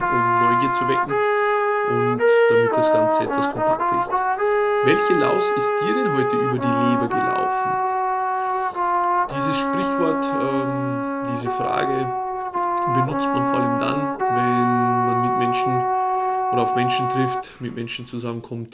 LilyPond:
\new Staff \with { instrumentName = "trombone" } { \time 4/4 \tempo 4 = 110 f'2 gis'2 | ais'4 dis'4 cis'8 dis'8 f'8 fis'8 | gis'1 | cis'4 fis'2. |
f'4 cis'2.~ | cis'4 fis'2 f'4 | cis'2 fis'2~ | fis'1 | }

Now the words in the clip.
um Neugier zu wecken und damit das Ganze etwas kompakter ist. Welche Laus ist dir denn heute über die Leber gelaufen? Dieses Sprichwort, ähm, diese Frage benutzt man vor allem dann, wenn man mit Menschen oder auf Menschen trifft, mit Menschen zusammenkommt,